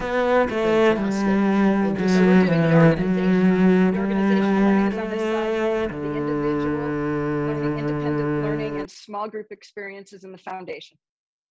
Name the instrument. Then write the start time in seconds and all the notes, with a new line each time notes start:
cello
0.00 B3
0.50 A3
0.96 G3
1.98 F#3
2.47 E3
2.97 F#3
3.93 G3
4.91 A3
5.90 D3